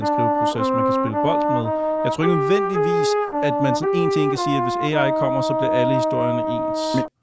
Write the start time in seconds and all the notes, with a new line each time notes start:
0.00 D4
0.57 C4
1.11 D4
1.63 D#4
2.22 G4
2.73 G#4
3.31 D4
3.82 G4
4.36 F4
4.91 D#4